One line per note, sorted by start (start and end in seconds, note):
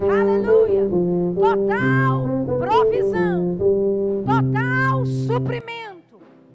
0.00 0.44 G3
0.46 0.67 A3
0.67 0.90 G3
0.91 1.35 F3
1.35 1.79 G3
1.79 2.23 C3
2.23 2.45 C4
2.47 2.69 B3
2.70 2.92 A3
2.93 3.13 G3
3.13 3.58 F3
3.59 4.25 G3
4.25 5.59 C3